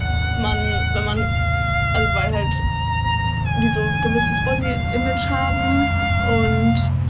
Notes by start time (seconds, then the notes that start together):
0.00 F#5
1.16 F5
2.31 A#5
3.45 G#5
4.62 F5